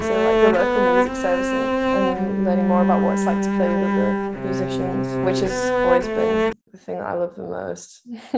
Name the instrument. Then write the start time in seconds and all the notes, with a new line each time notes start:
cello
0.00 A3
0.56 B3
1.07 C4
2.16 G3
4.35 C3
5.48 B3
6.01 A3